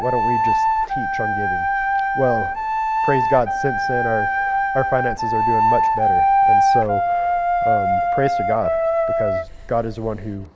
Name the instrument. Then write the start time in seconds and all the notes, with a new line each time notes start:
flute
0.00 A5
0.88 G5
2.54 A5
3.44 G5
5.16 A5
5.98 G5
6.87 F5
8.60 E5